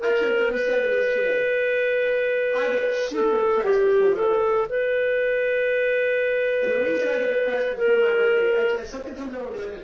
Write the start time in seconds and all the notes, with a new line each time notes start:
0.00 A#4
0.51 B4
3.13 A4
3.64 G4
4.15 A4
4.69 B4
7.77 A#4